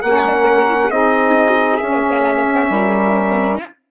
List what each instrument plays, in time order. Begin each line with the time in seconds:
0.00 bassoon A#3, saxophone C#4 A#4, trumpet F#5
0.90 bassoon C4, saxophone D#4 G#4, trumpet D#5
1.76 bassoon C#4, saxophone C#4, trumpet E5
2.69 bassoon G3, saxophone A#4